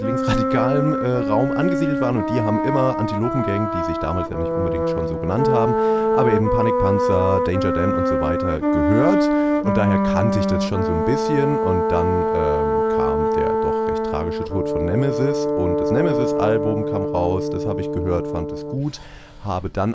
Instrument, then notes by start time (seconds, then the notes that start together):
bassoon
0.00 C4
1.11 C#4
2.14 D#4
3.21 E4
4.31 E3
5.35 A3
6.42 B3
7.51 C4
8.60 D4
9.63 G3
10.71 A3
14.48 D3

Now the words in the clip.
linksradikalem äh, Raum angesiedelt waren. Und die haben immer Antilopengang, die sich damals ja nicht unbedingt schon so genannt haben, aber eben Panikpanzer, Danger Dan und so weiter gehört. Und daher kannte ich das schon so ein bisschen. Und dann ähm, kam der doch recht tragische Tod von Nemesis. Und das Nemesis-Album kam raus, das das habe ich gehört, fand es gut, habe dann